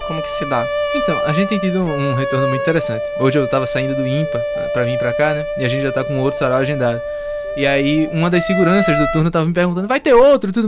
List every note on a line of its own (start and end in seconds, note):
0.00 1.83 D5
1.87 2.77 C#5
2.77 8.31 D5
8.32 9.21 E5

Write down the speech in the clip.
Como que se dá? Então, a gente tem tido um retorno muito interessante. Hoje eu estava saindo do IMPA ah, para vir para cá, né? E a gente já está com outro sarau agendado. E aí, uma das seguranças do turno estava me perguntando: vai ter outro e tudo